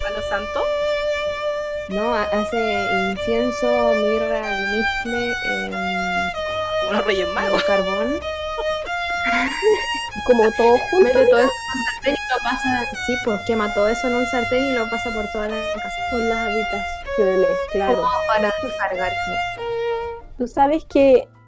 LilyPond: \new Staff \with { instrumentName = "violin" } { \time 4/4 \tempo 4 = 95 d''2. dis''4 | f''4 d''2 g''4 | fis''4 f''4 dis''4 d''4~ | d''4 dis''4 f''4 ais''4 |
gis''2 ais''4 gis''4~ | gis''8 fis''8 f''2.~ | f''8 dis''8 f''2 cis''4 | dis''2 f''4 ais'4 | }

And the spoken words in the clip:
¿Palo santo? No, hace incienso, mirra, almizcle, eh, como los Reyes Magos. Carbón. como todo junto. Mete todo eso en un sartén y lo pasa, sí, pues quema todo eso en un sartén y lo pasa por toda la casa. Por las habitaciones, claro. Como para descargar, Tú sabes que